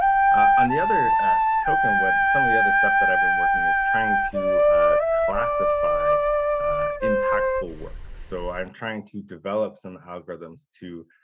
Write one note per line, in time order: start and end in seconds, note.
0.00 0.67 G5
0.68 1.64 A5
1.64 4.31 G5
4.33 4.99 D5
4.99 5.33 E5
5.33 7.00 D5
7.00 7.66 C5